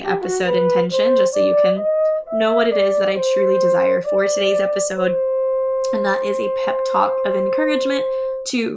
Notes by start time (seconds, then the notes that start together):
0.03 G4
0.22 F#4
0.45 B4
0.90 C5
1.32 D5
1.76 D#5
2.26 E5
2.71 D5
3.15 C5
4.04 D5
4.95 C5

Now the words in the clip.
episode intention just so you can know what it is that I truly desire for today's episode and that is a pep talk of encouragement to